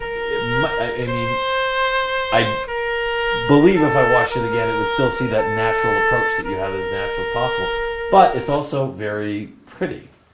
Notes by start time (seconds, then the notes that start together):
0.00 A#4
1.07 C5
2.67 A#4
3.75 A4
4.30 A#4
5.36 A4
6.43 A#4